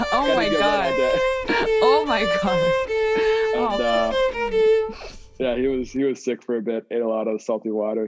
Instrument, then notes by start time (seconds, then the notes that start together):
violin
0.00 D5
0.22 C5
0.40 D5
0.83 C5
1.46 A#4
1.65 A4
2.06 D5
2.45 C5
2.87 A4
3.70 D5
4.11 C5
4.33 A#4
4.51 A4